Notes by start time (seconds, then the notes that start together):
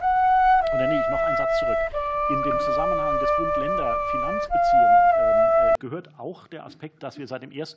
0.00 F#5
0.62 E5
1.92 D5
4.49 F5
5.12 E5